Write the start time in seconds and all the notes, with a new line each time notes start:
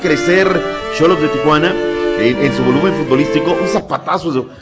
0.00 D4 F4 D5 F5
0.40 G4 E5
0.78 A3 A4
1.17 C#5
1.51 D4 F4 A4 D5
2.31 G3 E4 A#4
3.05 A3 A4 C5
3.47 G4